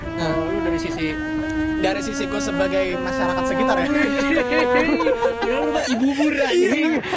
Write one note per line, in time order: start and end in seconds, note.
0.03 0.98 E4
0.98 1.92 D#4
1.92 2.89 C#4
2.91 3.86 C4
3.86 4.35 C#4
4.35 4.84 B3
4.86 5.80 A#3